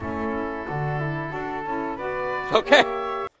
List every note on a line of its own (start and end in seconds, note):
0.00 0.66 A3
0.00 0.66 C#4
0.00 0.66 E4
0.00 1.98 A4
0.66 1.32 D3
0.66 1.29 D4
0.66 0.99 F#4
0.99 1.31 E4
1.29 1.65 D4
1.29 1.62 F#4
1.29 1.96 A4
1.65 1.98 C#4
1.65 1.98 E4
1.96 2.63 B3
1.96 2.62 F#4
1.96 2.62 B4
1.96 2.64 D5
2.62 3.27 A#3
2.62 3.27 G4
2.62 3.27 C#5
2.69 3.27 E5